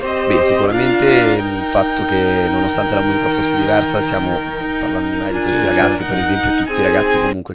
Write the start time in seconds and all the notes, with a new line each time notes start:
0.00 C4 G4 C5 D#5
0.70 D4 F4 A#4 F5
1.37 D#4 G5
2.73 D#3
4.60 D#4
5.29 D4 F4 G#5
5.99 D#4 F#5
6.66 C4 G#4 G#5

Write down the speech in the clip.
Beh, sicuramente il fatto che nonostante la musica fosse diversa, stiamo parlando di me, di questi sì, ragazzi, certo. per esempio, tutti i ragazzi comunque